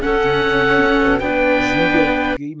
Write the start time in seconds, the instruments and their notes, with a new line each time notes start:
0.00 viola C#4, cello C#4, clarinet A4, oboe F#5
1.19 cello B3, viola D4, clarinet B4, oboe G5